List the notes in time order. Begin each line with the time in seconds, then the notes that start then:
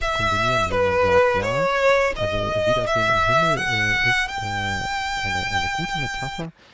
0.01 E5
0.70 B4
1.42 C#5
2.16 D#5
2.86 E5
3.56 F#5
4.28 G5